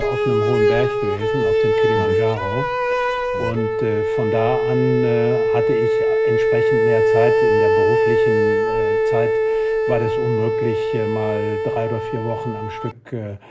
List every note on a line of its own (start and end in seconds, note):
0.00 1.18 G#4
1.19 2.36 A4
2.36 3.53 B4
3.55 12.91 A4